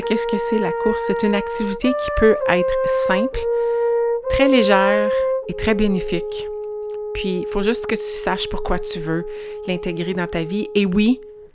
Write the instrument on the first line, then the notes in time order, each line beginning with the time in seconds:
horn
0.01 A#4
1.83 D5
2.40 C5
3.33 A#4
4.23 C5
5.42 G#4